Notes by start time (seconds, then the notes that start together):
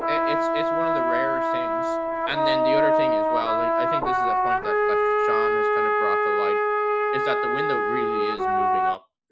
0.00 E4
2.31 D#4
3.45 E4
4.04 F#4
4.62 G#4
8.38 F#4